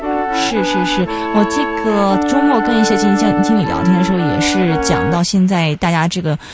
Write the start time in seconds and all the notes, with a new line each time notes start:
0.00 D4 F#4 A4 F#5
0.26 C#4 E4
0.49 B3 D4 B4 G#5
1.02 A3 E4 C#5 A5
2.06 D4 A4 F#5
2.60 D3
3.13 D4
3.61 C#4 E4 A5
4.15 D4 F#5
4.39 B4
4.65 A#3 C#4 C#5